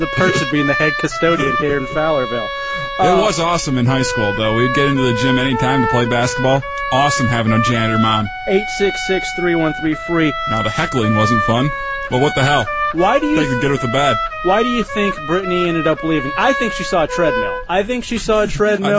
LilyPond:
\new Staff \with { instrumentName = "oboe" } { \time 4/4 \tempo 4 = 109 cis''4 d''4 e''8 d''8 cis''4~ | cis''2. b'4 | cis''4 b'4 a'4 b'4 | cis''4. d''8 e''4 fis''4~ |
fis''2 e''2 | d''4 cis''4 fis''4 d''8 cis''8 | b'4 e''4 dis''4 cis''8 dis''8 | e''8 dis''8 cis''2 b'4 | }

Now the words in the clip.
the perks of being the head custodian here in Fowlerville. it Uh, was awesome in high school though. We'd get into the gym anytime to play basketball. Awesome having a janitor mom. Eight six six three one three free. Now the heckling wasn't fun. But what the hell? Why do you Take the good with the bad. Why do you think Britney ended up leaving? I think she saw a treadmill. I think she saw a treadmill.